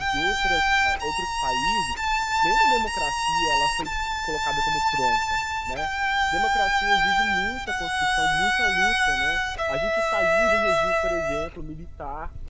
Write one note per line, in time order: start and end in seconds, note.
0.00 0.95 G5
1.00 1.95 A#5
1.96 2.86 A5
2.86 3.81 A#5
3.85 5.75 A5
5.76 7.66 G5
7.66 9.57 F#5
9.58 11.48 E5